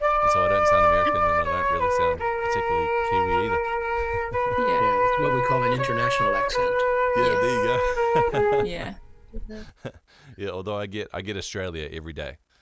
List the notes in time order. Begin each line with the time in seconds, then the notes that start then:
0.00 D5
1.44 C#5
1.79 B4
2.19 A#4
4.32 B4
5.78 C#5
6.53 B4
7.95 A#4
8.32 G#4